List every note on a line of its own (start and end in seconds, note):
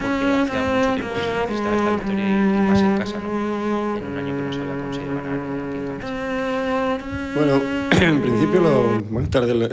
0.00 0.47 C#4
0.47 0.97 C4
1.01 1.48 A#3
1.48 1.98 G#3
2.03 3.00 G3
3.00 4.00 G#3
4.00 6.00 C#3
6.02 7.00 C4
7.00 8.00 C#4
8.02 9.00 G#3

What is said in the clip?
Porque hacía mucho tiempo que se necesitaba esta victoria y, más en casa, ¿no? En un año que no se había conseguido ganar eh, aquí en Camises. Bueno, en principio, buenas tardes.